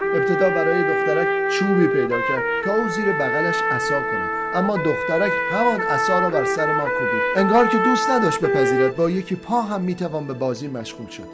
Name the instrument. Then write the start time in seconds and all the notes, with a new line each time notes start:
trumpet
0.00 G4
2.11 C5
2.36 A#4
2.62 A4
4.74 B4
5.78 A4
6.33 G4
6.57 A4
6.85 B4
7.36 A4
8.42 G4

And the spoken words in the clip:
ابتدا برای دخترک چوبی پیدا کرد تا او زیر بغلش عصا کند. اما دخترک همان عصا را بر سر ما کوبید. انگار که دوست نداشت بپذیرد. با یکی پا هم می‌توان به بازی مشغول شد.